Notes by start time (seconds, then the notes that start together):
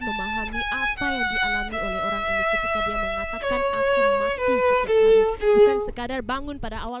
0.00 A5
0.52 G#5
0.96 F#5
1.72 E5
3.42 C#5
4.37 B4
4.87 A4
5.40 G#4